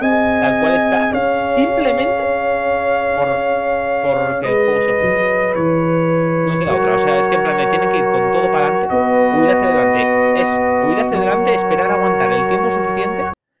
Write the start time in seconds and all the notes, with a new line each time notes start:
0.00 C4 G#4 D#5 G#5
1.12 C#4 C#5 F5
4.43 G#3 B4 D#5
5.01 F#3
5.54 E3 C#5
6.66 F#3 F#4 A#4
8.89 B3 B4 D#5
11.11 F#3 A#4 C#5